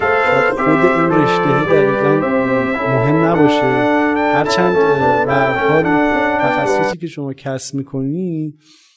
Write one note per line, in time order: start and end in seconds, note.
0.00 0.25 A3
0.00 0.54 A4
0.00 1.66 C5
0.00 0.56 F5
0.25 0.53 B3
0.57 1.08 C4
0.57 1.09 G4
0.57 1.10 E5
1.08 1.64 F3
1.08 1.65 A4
1.08 2.21 D5
1.64 2.20 G3
1.64 2.74 G4
1.64 2.19 B4
2.19 2.77 C4
2.19 2.75 C5
2.19 3.32 E5
2.74 3.32 C#4
2.74 3.30 E4
2.74 6.40 A4
3.33 4.45 D4
3.33 4.15 F#5
4.15 4.43 G5
4.44 4.73 C#4
4.44 4.72 E4
4.44 5.28 A5
4.73 5.00 A3
4.73 4.99 C#4
4.99 5.28 B3
4.99 5.26 D4
5.26 5.56 C#4
5.26 5.54 E4
5.26 5.84 G5
5.54 5.83 A3
5.54 5.82 C#4
5.82 6.93 D4
5.82 6.10 D4
5.82 6.39 F#5
6.13 6.41 C#4
6.39 6.63 B3
6.39 6.67 D5
6.39 6.66 G5
6.63 6.90 G3
6.63 6.93 B4
6.63 6.93 F#5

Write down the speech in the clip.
شاید خود اون رشته دقیقا مهم نباشه. هرچند به حال تخصصی که شما کسب می‌کنی